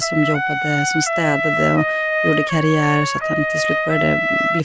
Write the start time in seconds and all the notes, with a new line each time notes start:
0.00 E5
0.34 F#5
1.05 E5
1.77 D#5
2.48 C#5
3.20 D#5
3.89 E5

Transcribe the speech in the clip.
som jobbade, som städade och gjorde karriär så att han till slut började bli